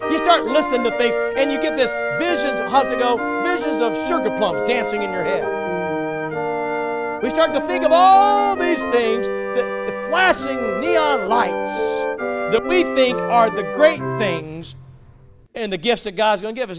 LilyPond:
<<
  \new Staff \with { instrumentName = "trumpet" } { \time 4/4 \tempo 4 = 133 dis''4 f''2 g''4 | f''4 g''4 dis''4 f''4 | g''2 f''2 | g''2 f''2 |
g''4 gis''4 g''8 f''8 dis''4 | d''2. e''4 | f''4 g''2 f''4 | e''4 d''2 c''4 | }
  \new Staff \with { instrumentName = "horn" } { \time 4/4 ais'4. c''8 d''4 dis''4 | d''2 c''4 ais'4~ | ais'4 c''2 ais'4~ | ais'1~ |
ais'4 c''4 d''4 g'8 a'8 | b'2. c''4~ | c''4 b'4 c''4 d''4 | c''2 b'4 g'4 | }
  \new Staff \with { instrumentName = "trombone" } { \time 4/4 g'4 f'4 ais'2~ | ais'4 g'2 f'4 | dis'2. d'4 | dis'2 d'2 |
dis'2 d'4 dis'8 f'8 | g'1 | a'4 d'2 g'4~ | g'4 a'8 d'8 g'8 f'8 e'4 | }
  \new Staff \with { instrumentName = "tuba" } { \time 4/4 dis'4 d'4 ais4 dis'4 | ais4 b4 c'4 d'4 | dis'4 c'4 gis4 ais8 gis8 | g8 f8 dis4 ais2 |
dis'8 d'8 c'4 b4 c'4 | g2. c'8 b8 | a4 g4 a4 b4 | c'4 f4 g4 c4 | }
>>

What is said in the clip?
You start listening to things and you get this visions, how's it go? Visions of sugar plums dancing in your head. Amen. We start to think of all these things, the, the flashing neon lights that we think are the great things and the gifts that God's going to give us.